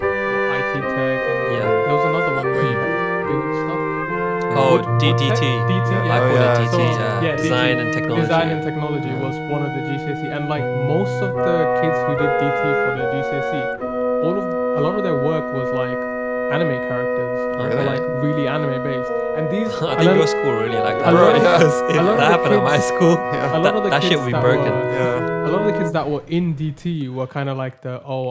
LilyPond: <<
  \new Staff \with { instrumentName = "trumpet" } { \time 4/4 \tempo 4 = 74 d''4 dis''4 f''4 d''4 | c''2 d''2~ | d''4 dis''4 fis''2~ | fis''2 dis''4 f''4 |
fis''4 dis''2.~ | dis''1~ | dis''8 e''4 fis''4 dis''4.~ | dis''2 b'2 | }
  \new Staff \with { instrumentName = "horn" } { \time 4/4 b'4 c''2 ais'4~ | ais'4 a'4 ais'2~ | ais'1~ | ais'4 b'2. |
cis''4 b'2.~ | b'1~ | b'4. cis''4 b'4.~ | b'2 fis'4 gis'4 | }
  \new Staff \with { instrumentName = "trombone" } { \time 4/4 g'2 f'4 g'4~ | g'4 f'2.~ | f'4 dis'2.~ | dis'2 fis'4 gis'4 |
fis'1~ | fis'1~ | fis'8 gis'4 fis'2~ fis'8~ | fis'2 dis'4 e'8 dis'8 | }
  \new Staff \with { instrumentName = "tuba" } { \time 4/4 g4 c'8 ais8 a4 g8 f8 | dis4 f4 ais,2~ | ais,4 dis2.~ | dis4 b,4 b4 ais8 gis8 |
ais4 b2.~ | b2.~ b8 ais8~ | ais8 gis4 ais4 b4.~ | b2 b,4 e4 | }
>>